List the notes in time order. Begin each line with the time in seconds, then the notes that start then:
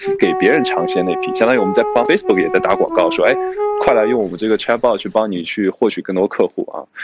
0.00 G4
0.17 F#4
1.51 G#4
2.19 F#4
2.85 E4
3.20 F#4
3.54 G#4